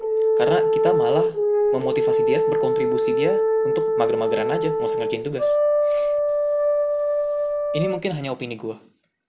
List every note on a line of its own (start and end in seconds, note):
0.00 1.34 A4
1.34 1.78 G#4
1.80 5.38 A4
5.38 8.04 D5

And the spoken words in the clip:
Karena kita malah memotivasi dia berkontribusi dia untuk mager-mageran aja nggak usah ngerjain tugas. Ini mungkin hanya opini gue